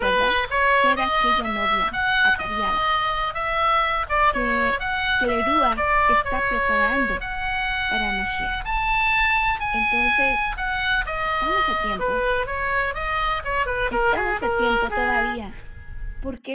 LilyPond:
\new Staff \with { instrumentName = "oboe" } { \time 4/4 \tempo 4 = 125 b'4 cis''4 dis''4 e''4 | fis''4 dis''2 e''4~ | e''8 d''8 cis''4 fis''4 e''4 | d''4 cis''2 fis''4~ |
fis''2 a''2 | gis''2 fis''4 dis''4~ | dis''4 b'4 cis''4 dis''4 | cis''8 b'8 ais'8 gis'8 ais'4 gis'4 | }